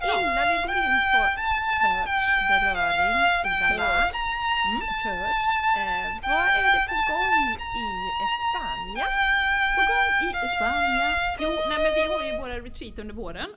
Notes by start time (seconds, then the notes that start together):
0.00 F5
0.67 G5
1.36 A5
2.05 G5
2.75 F5
3.44 G5
3.77 F5
4.12 A#5
4.81 A5
6.23 G5
6.87 A5
7.58 A#5
8.95 G5
10.33 F5
11.39 D#5